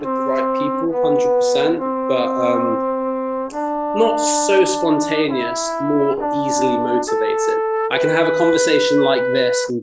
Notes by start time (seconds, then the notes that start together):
0.00 C4
0.88 B3
1.76 C4
3.51 D4
5.29 E4
6.19 D4
7.07 A4
7.91 B4